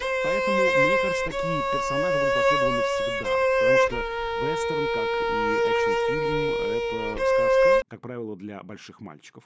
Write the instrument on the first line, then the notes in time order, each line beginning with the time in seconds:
violin
0.00 C5
1.31 C#5
3.24 C5
3.90 A#4
7.17 C5